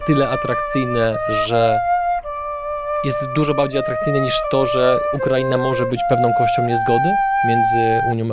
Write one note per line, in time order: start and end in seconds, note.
0.00 1.07 D5
1.09 1.46 D#5
1.48 2.23 F5
2.23 3.71 D5
3.71 4.43 D#5
4.43 5.17 D5
5.18 5.92 C5
5.95 6.67 F5
6.67 8.13 G5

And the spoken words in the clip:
tyle atrakcyjne, że jest dużo bardziej atrakcyjne niż to, że Ukraina może być pewną kością niezgody między Unią